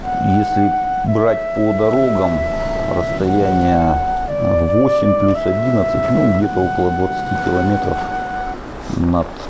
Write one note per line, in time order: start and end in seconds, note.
0.00 1.06 F#5
1.06 3.20 E5
3.21 4.28 F#5
4.28 5.34 D5
5.34 6.40 E5
6.40 8.55 F#5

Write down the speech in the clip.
Если брать по дорогам расстояние 8 плюс 11, ну где-то около 20 километров над